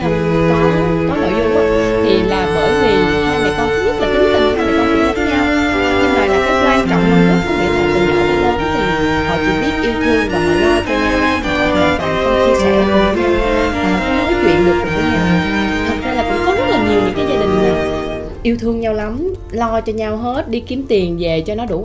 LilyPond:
<<
  \new Staff \with { instrumentName = "violin" } { \time 4/4 \tempo 4 = 105 b'2 cis''2 | fis''2. d''4 | e''4 f''2 e''4 | f''2. g''4~ |
g''4. gis''8 ais''4 gis''4 | g''8 f''8 dis''4 d''4 f''4~ | f''2 g''2 | f''2 dis''2 | }
  \new Staff \with { instrumentName = "violin" } { \time 4/4 gis'2 a'2~ | a'1~ | a'2 g'2 | a'4 ais'2.~ |
ais'2. c''4 | d''4 c''4. b'8 c''4 | ais'1~ | ais'8 f'8 ais'8 gis'8 g'2 | }
  \new Staff \with { instrumentName = "viola" } { \time 4/4 e'1 | d'2. fis'4 | e'4 d'2 c'4~ | c'4 f'2 dis'4~ |
dis'2 f'4 dis'4 | d'4 g'2 f'8 dis'8 | d'8 dis'8 f'4 dis'2~ | dis'4 d'4 ais2 | }
  \new Staff \with { instrumentName = "cello" } { \time 4/4 e2 a4 a,4 | d2. d'4 | cis'4 d'4 b4 c'4 | f4 d2 dis4~ |
dis4 dis'4 d'4 c'4 | b4 c'4 g4 a4 | ais8 c'8 d'8 ais8 dis8 f8 g8 gis8 | ais4 ais,4 dis2 | }
>>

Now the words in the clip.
um, có có nội dung á thì là bởi vì hai mẹ con thứ nhất là tính tình hai mẹ con cũng giống nhau. Nhưng mà là cái quan trọng hơn hết có nghĩa là từ nhỏ tới lớn thì họ chỉ biết yêu thương và họ lo cho nhau chứ họ hoàn toàn không chia sẻ cùng với nhau họ không có nói chuyện được cùng với nhau. Thật ra là cũng có rất là nhiều những cái gia đình mà yêu thương nhau lắm lo cho nhau hết đi kiếm tiền về cho nó đủ